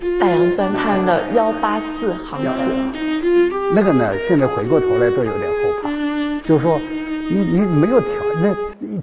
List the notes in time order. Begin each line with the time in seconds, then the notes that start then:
0.02 F4
0.58 D4
1.16 D#4
2.34 C4
2.94 D#4
3.22 F4
3.50 G4
3.80 G#4
4.12 A#4
4.39 G#4
4.64 F#4
5.25 G#4
5.83 D4
6.44 D#4
7.57 G#4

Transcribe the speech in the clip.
大洋钻探的幺八四航次。那个呢，现在回过头来都有点后怕，就是说，你你没有条，那